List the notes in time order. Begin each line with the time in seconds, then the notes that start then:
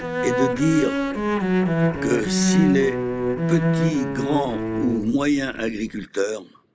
0.00 B3
0.59 C#4
1.14 G#3
1.40 F#3
1.66 E3
1.94 C#3
2.25 F#3
2.81 B2
3.37 E3
3.93 C#3
4.47 A2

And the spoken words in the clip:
est de dire que si les petits, grands ou moyens agriculteurs,